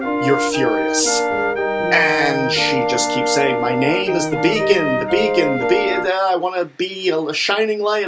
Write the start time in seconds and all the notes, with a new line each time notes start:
0.00 D4 F4 A#4 F5
0.52 D#4 G5
1.03 A#3 D4 F5
1.31 G#3
1.54 G3 D#4 G5
1.80 F3
2.04 D#3
2.54 A#3 D4 F5
4.06 D#3 D#4 G5
4.31 D4 F5
4.55 G3 D#4 D#5
5.07 G#3 C5 F5
5.58 A#3 D4 A#4
5.84 F4